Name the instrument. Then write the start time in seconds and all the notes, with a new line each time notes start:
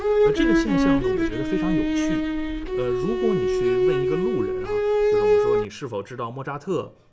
viola
0.00 G#4
0.35 E4
0.67 C#4
1.01 F#4
1.17 E4
1.30 D#4
2.67 F#4
4.65 G#4